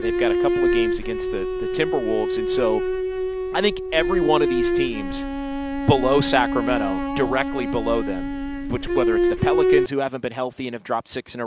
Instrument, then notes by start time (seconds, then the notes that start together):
viola
0.00 F4
1.02 F#4
3.95 F4
4.92 C#4
8.87 F4
9.39 F#4